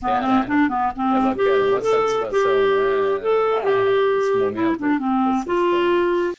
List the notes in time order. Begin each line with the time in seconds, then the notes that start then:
0.02 B3
0.21 C4
0.47 D4
0.69 B3
0.95 C4
1.35 G4
1.81 A4
2.30 G4
3.21 A4
3.62 G4
4.53 E4
4.78 D4
4.98 C4
5.45 F4